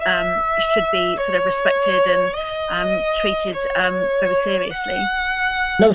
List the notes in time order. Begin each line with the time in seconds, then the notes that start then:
0.00 E5
1.17 C#5
2.33 D#5
3.53 C#5
4.70 F#5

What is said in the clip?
um, should be sort of respected and um, treated um, very seriously. Another